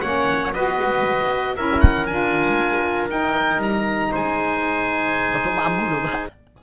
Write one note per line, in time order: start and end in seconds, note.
0.00 0.53 A#3
0.00 0.53 C#4
0.00 0.53 C#5
0.00 0.51 F#5
0.53 1.55 B3
0.53 1.56 F#4
0.53 1.56 B4
0.53 1.56 D#5
1.56 2.09 C#4
1.56 2.07 E4
1.56 4.11 A#4
1.56 1.80 E5
1.80 2.06 F#5
2.06 3.10 D4
2.06 3.08 F4
2.06 3.08 G#5
3.08 6.28 D#4
3.08 3.56 D#4
3.08 3.61 G5
3.56 4.08 G3
3.56 4.13 A#5
4.11 6.29 G#3
4.11 6.29 C5
4.11 6.29 G#5